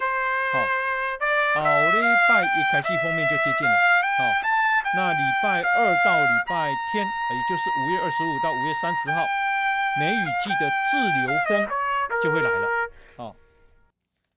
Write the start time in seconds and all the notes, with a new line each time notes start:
0.00 C5
1.20 D5
1.64 E5
2.02 F5
2.42 G5
2.84 E5
3.62 F5
4.02 G5
4.43 A5
4.84 G5
5.63 F5
6.46 A#5
9.06 G5
10.25 F5
10.48 G5
11.27 F5
11.45 D#5
11.69 C#5
12.10 A#4